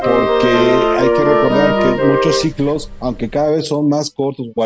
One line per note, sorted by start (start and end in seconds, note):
0.00 0.25 C4
0.00 0.49 G4
0.00 0.98 C5
0.00 0.98 D#5
0.26 0.50 A#3
0.49 0.98 A3
0.49 1.46 F4
0.98 1.22 A#3
0.98 2.48 A#4
0.98 1.47 D5
1.23 1.47 A3
1.47 1.96 G3
1.47 1.71 D#4
1.47 1.96 D#5
1.74 1.97 F4
1.96 2.45 D#3
1.96 2.46 G4
1.96 2.45 C5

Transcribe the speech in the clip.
Porque hay que recordar que muchos ciclos, aunque cada vez son más cortos, o a